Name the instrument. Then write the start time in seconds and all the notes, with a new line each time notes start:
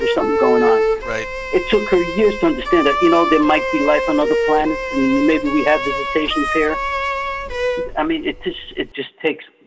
viola
0.00 A#4
0.18 A4
1.01 C5
2.65 D5
3.43 C5
4.21 A#4
4.64 C5
5.45 C#5
6.29 D#5
6.69 C#5
7.49 B4